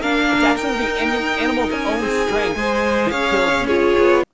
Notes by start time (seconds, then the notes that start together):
0.00 A#3 D4 A#4 F5
0.56 D#4 G5
1.71 C#4 G#5
1.98 C4 G#4
2.29 A#3
2.55 G#3 G#4 C5
3.09 C#4 C#5 F5
3.66 F4 G#4 C#5
3.98 B3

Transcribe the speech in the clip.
it's actually the anim- animal's own strength that kills the animal.